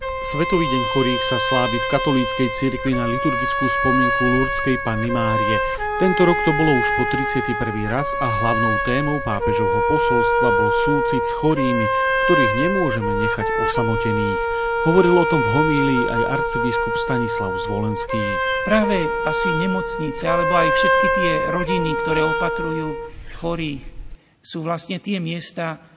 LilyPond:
\new Staff \with { instrumentName = "oboe" } { \time 4/4 \tempo 4 = 83 c''1 | cis''2. c''4 | gis'2. cis''4~ | cis''4 ais'2. |
c''2 ais'8 a'8 ais'4~ | ais'1~ | ais'4 c''4 ais'2 | c''2 ais'2 | }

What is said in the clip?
Svetový deň chorých sa slávi v katolíckej cirkvi na liturgickú spomienku Lurdskej Panny Márie. Tento rok to bolo už po 31. raz a hlavnou témou pápežovho posolstva bol súcit s chorými, ktorých nemôžeme nechať osamotených. Hovoril o tom v homílii aj arcibiskup Stanislav Zvolenský. Práve asi nemocnice, alebo aj všetky tie rodiny, ktoré opatrujú chorých, sú vlastne tie miesta,